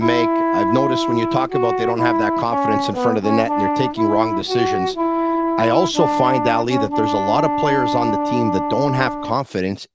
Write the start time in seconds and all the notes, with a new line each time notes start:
0.00 E4
1.48 F#4
1.94 E4
2.47 C#4
2.93 B3
3.20 C#4
3.45 D4
3.93 E4
4.44 F#4
4.92 E4
5.91 D4
6.65 C#4
6.88 D4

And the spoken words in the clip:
make. I've noticed when you talk about they don't have that confidence in front of the net and they're taking wrong decisions. I also find, Ali, that there's a lot of players on the team that don't have confidence